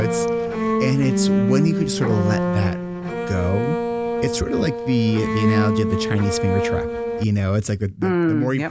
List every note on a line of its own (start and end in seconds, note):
0.00 0.52 A#3
0.53 1.00 A3
1.00 2.04 G3
2.06 3.08 F3
3.08 5.15 A#3
5.16 6.19 A3
6.20 7.24 A#3